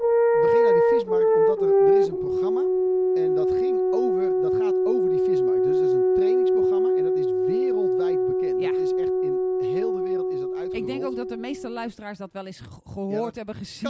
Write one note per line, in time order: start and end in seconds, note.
0.00 1.03 A#4
1.07 1.57 A4
1.57 2.08 G4
2.11 11.93 F#4